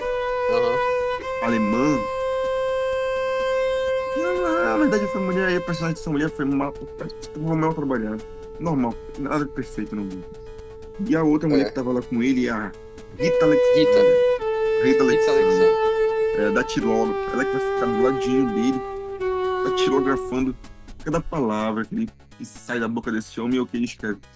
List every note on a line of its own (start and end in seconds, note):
0.00 1.20 B4
1.22 5.95 C5
5.95 13.15 A4
13.18 14.38 B4
14.38 16.78 A4
16.79 19.18 G4
19.18 20.38 F#4